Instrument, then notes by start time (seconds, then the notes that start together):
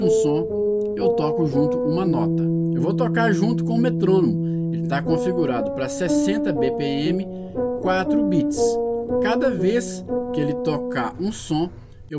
tuba
0.00 A3
0.49 G#3
1.00 A#3
1.52 B3
2.01 E3
5.05 B3
5.55 C#4
6.06 D4
6.55 A#3
7.03 F#3
7.55 B3
7.83 C#4
8.04 D4
8.56 A#3
9.08 B3
9.57 F#3
10.08 B3